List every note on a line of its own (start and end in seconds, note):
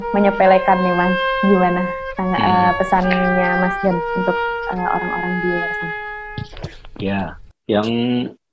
0.00 0.42 A#4
0.42 2.15 C5
2.15 3.02 C#5
3.02 3.89 G4
3.89 4.75 A#4
4.76 6.50 G#4